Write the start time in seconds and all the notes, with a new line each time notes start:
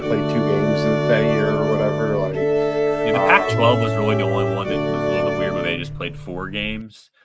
0.00 D3 A3 F#4 D5
2.32 A3 D4 A4 E5
3.48 A2 C#4
4.06 G4
4.62 D3 A3 F#4 D5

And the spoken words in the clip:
played two games that year or whatever. Like Yeah, the Um, Pac-12 was really the only one that was a little bit weird, where they just played four games.